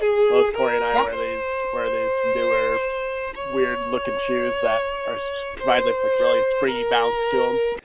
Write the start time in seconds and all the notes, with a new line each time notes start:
0.00 G#4
0.53 A#4
1.11 C5
3.34 C#5
5.59 C5
6.66 A#4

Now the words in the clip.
Both Corey and I Yeah. wear these wear these newer, weird looking shoes that are provide this like really springy bounce to them.